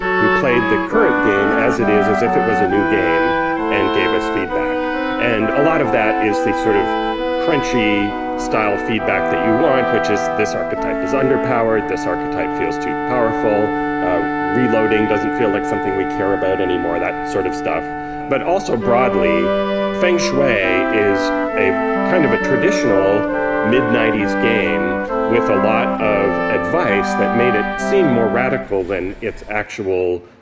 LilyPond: <<
  \new Staff \with { instrumentName = "flute" } { \time 4/4 \tempo 4 = 67 cis''4 d''4 e''8 fis''8 g''4 | fis''2 e''8 fis''8 g''4 | fis''2 e''2~ | e''4 fis''2.~ |
fis''1~ | fis''4 d''2 e''4~ | e''4 d''4 c''4 b'4 | c''4 d''2 e''4 | }
  \new Staff \with { instrumentName = "oboe" } { \time 4/4 a'8 gis'8 fis'4 g'8 a'8 b'4 | c''4 b'4 g'8 a'8 b'4~ | b'4. a'8 g'2 | a'1~ |
a'1~ | a'4 b'2 g'4 | a'2 g'8 fis'8 g'8 fis'8 | e'4 a'4 g'2 | }
  \new Staff \with { instrumentName = "clarinet" } { \time 4/4 fis'8 e'8 d'8 cis'8 b4 e'4~ | e'4 dis'4 e'2~ | e'4 dis'4 b2 | cis'4 d'2.~ |
d'1~ | d'4 g'4. f'8 e'8 d'8 | c'4 d'2. | c'2 b4 g4 | }
  \new Staff \with { instrumentName = "bassoon" } { \time 4/4 fis4 b8 a8 g8 fis8 e4 | a4 b8 c'4. b8 a8 | b4 b,4 e2 | a4 d2.~ |
d1~ | d4 g2 c'8 b8 | a8 g8 fis8 e8 d4 g4 | a8 g8 f4 g4 c4 | }
>>